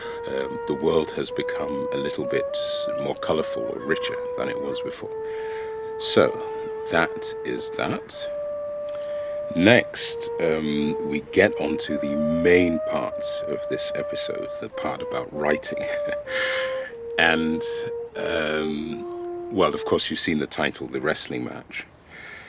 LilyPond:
\new Staff \with { instrumentName = "horn" } { \time 4/4 \tempo 4 = 96 ais'2 b'4. cis''8 | d''4 cis''4 b'2 | a'1~ | a'4 d''2. |
ais'4 a'4 ais'4 d''4 | dis''4 d''2~ d''8 c''8 | b'8 c''8 d''4 c''4 ais'4~ | ais'4 a'8 g'8 f'4. a'8 | }